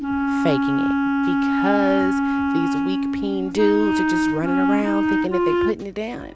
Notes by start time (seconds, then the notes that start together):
0.00 C#4
3.55 D#4
4.42 C#4
4.82 D#4
5.29 F4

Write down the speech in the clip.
faking it because these weak peen dudes are just running around thinking that they're putting it down and